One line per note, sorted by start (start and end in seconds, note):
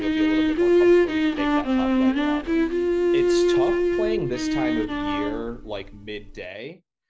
0.00 0.55 D#4
0.57 1.07 F4
1.07 1.35 D#4
1.37 1.63 D4
1.63 2.14 C4
2.14 2.41 D4
2.46 2.70 E4
2.70 4.33 F4
4.33 4.87 D#4
4.87 5.42 D4